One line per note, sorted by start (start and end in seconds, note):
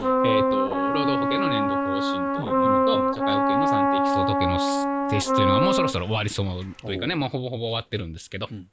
0.00 0.70 C4
0.71 2.45 C#4
2.46 3.16 C4
3.16 5.25 C#4
5.25 5.94 C4